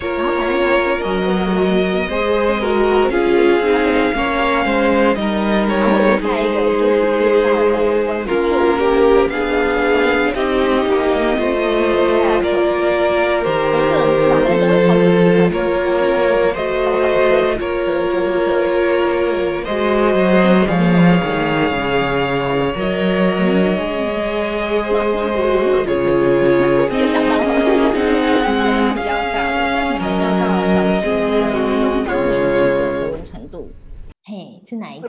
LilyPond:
<<
  \new Staff \with { instrumentName = "violin" } { \time 4/4 \tempo 4 = 58 cis''4 dis''2 f''4~ | f''4 dis''8 cis''8 c''2 | ais'4 f''4 dis''2 | d''4 c''2 cis''4 |
dis''4 cis''2 dis''4 | f''2 dis''2~ | dis''4 cis''4 dis''4 fis''4 | f''4 dis''2 cis''4 | }
  \new Staff \with { instrumentName = "violin" } { \time 4/4 ais'2 c''8 ais'8 gis'4 | cis''8 c''8 ais'4 gis'2 | f'8 g'8 gis'4 g'4 c''4 | ais'2 a'4 ais'4 |
c''4 ais'2 c''4 | cis''1 | c''4 gis'2.~ | gis'4 ais'4 gis'8 fis'8 f'4 | }
  \new Staff \with { instrumentName = "viola" } { \time 4/4 f'4 fis'4 gis'8 fis'8 f'8 dis'8 | cis'4 dis'2. | cis'4 d'4 dis'4 f'4~ | f'4 g'4 f'2 |
fis'4 f'2 fis'4 | gis'2 ais'4 gis'4~ | gis'8 fis'8 f'4 dis'8 cis'8 dis'8 c'8 | cis'2 c'4 gis4 | }
  \new Staff \with { instrumentName = "cello" } { \time 4/4 ais4 fis4 gis4 cis'8 c'8 | ais8 gis8 g4 gis2 | ais4 b4 c'8 ais8 a4 | ais4 dis4 f4 ais4 |
a4 ais2 gis8 fis8 | f8 dis8 cis4 fis4 gis4~ | gis4 cis4 c'8 ais8 c'8 gis8 | cis'4 fis4 gis4 cis4 | }
>>